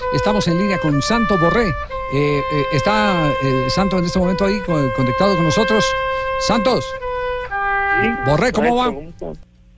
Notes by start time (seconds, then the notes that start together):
0.00 B4
0.45 C5
0.91 D5
1.89 C5
4.21 B4
4.67 C5
7.00 B4
7.50 G4